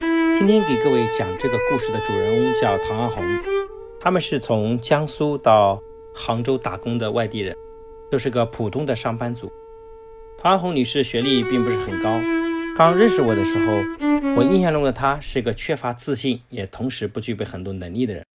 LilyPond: \new Staff \with { instrumentName = "violin" } { \time 4/4 \tempo 4 = 131 e'4 a'2 b'4 | a'2. f'8 g'8 | a'1~ | a'1~ |
a'1~ | a'1~ | a'8 g'8 fis'4 e'2 | fis'4 e'4. d'8 cis'4 | }